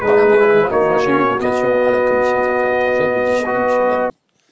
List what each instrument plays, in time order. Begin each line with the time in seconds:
0.00 tuba G#3, trombone D#4, horn G#4, trumpet B4
0.38 trombone E4
0.69 tuba A#3, trombone D#4, horn F#4, trumpet C#5
1.04 trombone C#4
1.39 trombone B3, tuba B3, trumpet D#5
3.44 trombone F#4, horn B4